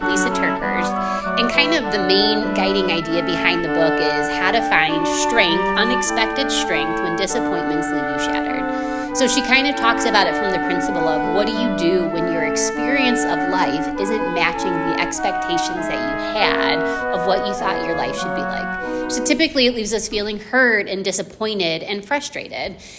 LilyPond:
<<
  \new Staff \with { instrumentName = "flute" } { \time 4/4 \tempo 4 = 99 a'4 b'8 cis''8 d''8 e''8 fis''4 | e''2 fis''4. g''8 | a''4 ais''8 a''8 g''2 | fis''2. g''4~ |
g''4 fis''2 e''4~ | e''4 fis''2 gis''4~ | gis''4 fis''4 e''2 | dis''4 cis''2 b'4 | }
  \new Staff \with { instrumentName = "oboe" } { \time 4/4 fis'8 e'8 d'8 e'8 fis'8 g'8 a'4 | b'4 a'2. | d''2. cis''4 | a'2. b'4 |
a'2 b'2 | a'2. b'4 | a'4 fis'4 gis'4 fis'4~ | fis'4 gis'4 fis'2 | }
  \new Staff \with { instrumentName = "clarinet" } { \time 4/4 d'8 cis'8 b4 a4 d'4~ | d'4 cis'4 d'2 | fis'4 g'8 fis'8 e'8 d'8 e'4 | d'1 |
e'4 d'2. | cis'4 d'2. | e'4 dis'2 cis'4 | b4. ais16 gis16 ais4 dis'4 | }
  \new Staff \with { instrumentName = "bassoon" } { \time 4/4 fis4 g4 fis8 e8 d4 | g4 a4 d2 | d'4 g4 a2 | d4 d'4 c'4 b4 |
cis'4 d'8 cis'8 b8 a8 g4 | a4 d4 cis'4 b4 | cis'4 dis'4 gis4 ais4 | b4 e4 fis4 b,4 | }
>>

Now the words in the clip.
Lysa TerKeurst. And kind of the main guiding idea behind the book is how to find strength, unexpected strength, when disappointments leave you shattered. So she kind of talks about it from the principle of what do you do when your experience of life isn't matching the expectations that you had of what you thought your life should be like. So typically it leaves us feeling hurt and disappointed and frustrated.